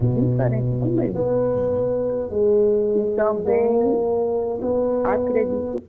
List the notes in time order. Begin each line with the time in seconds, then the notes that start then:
0.00 B2
1.14 B3
2.30 G#3
3.44 A#3
4.62 B3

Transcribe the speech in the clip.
diferente do meu. Uhum. E também acredito